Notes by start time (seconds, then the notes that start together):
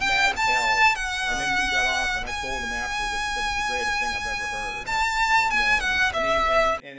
0.00 G5
0.36 A5
0.95 F#5
2.26 G#5
4.86 A5
5.50 G#5
5.79 F#5
6.13 E5